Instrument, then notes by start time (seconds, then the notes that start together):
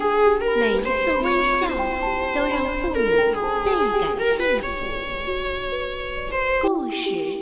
viola
0.00 G#4
0.40 A#4
0.84 C5
1.24 C#5
1.69 C5
2.94 A#4
3.34 G#4
4.19 A#4
4.39 B4
4.63 C#5
6.31 C5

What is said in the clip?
每一次微笑都让父母倍感幸福。故事